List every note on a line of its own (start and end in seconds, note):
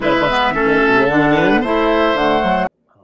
0.00 0.52 G#3
0.00 0.24 E4
0.00 0.53 B4
0.00 1.08 E5
0.29 0.53 B3
0.53 1.08 A3
0.53 1.07 C#4
0.53 1.35 A4
1.08 1.63 D3
1.08 1.62 D4
1.08 1.62 F#5
1.36 1.60 B4
1.60 2.14 A3
1.60 2.17 E4
1.60 2.67 C5
1.60 2.17 E5
2.14 2.41 D3
2.14 2.67 A3
2.14 2.67 F#5
2.43 2.67 F#3